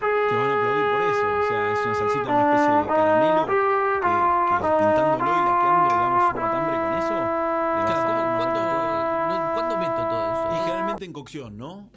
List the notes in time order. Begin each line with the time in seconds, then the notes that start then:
0.01 G#4
2.27 D4
2.88 D#4
3.47 G4
4.02 F4
4.62 D#4
5.19 F4
6.36 E4